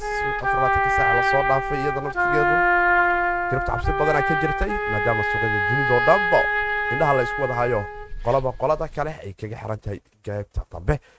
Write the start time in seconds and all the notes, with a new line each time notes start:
0.00 G#4
0.42 G4
2.14 F4
3.83 G4
4.67 G#4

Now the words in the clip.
afar labaatankii saac la soo dhaafay iyada naftigeedu kiribta cabsi badanaa ka jirtay maadaama suuqyada dunidoo dhanba indhaha la ysku wadahayo qolaba qolada kale ay kaga xiran tahay gaybta dambe.